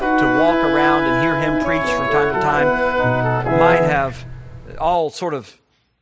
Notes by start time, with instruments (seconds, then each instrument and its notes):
0.00 tuba D#4, trombone F#4, oboe B4, clarinet F#5
0.46 tuba E4, trombone E4, clarinet G#5
1.37 tuba D#4
1.61 tuba C#4, oboe C#5
1.84 tuba B3
2.08 tuba A3, clarinet F#5
2.32 tuba F#3, oboe A4
2.54 tuba B3, oboe B4
2.97 tuba B2, trombone D#4
3.23 oboe A4
3.44 tuba E3, trombone B3, oboe G#4, clarinet E5